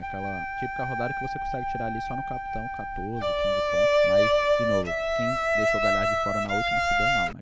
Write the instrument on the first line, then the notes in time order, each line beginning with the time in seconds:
violin
0.00 G5
3.21 D5
4.86 E5
6.48 F5